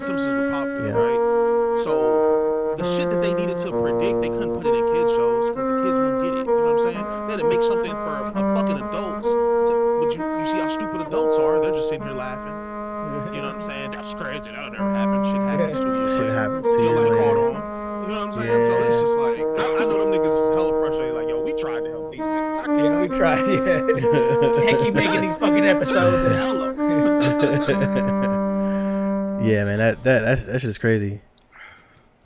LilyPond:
\new Staff \with { instrumentName = "bassoon" } { \time 4/4 \tempo 4 = 65 cis'4 ais4 dis4 f4 | ais,4 ais4 c'4 ais8 gis8 | ais8 gis8 g8 gis8 ais4 dis'4 | dis4 gis2. |
g4 c'4 ais4 gis4 | ais4 dis2. | dis'8 d'8 c'4 ais4 dis'8 d'8 | c'4 d'4 g2 | }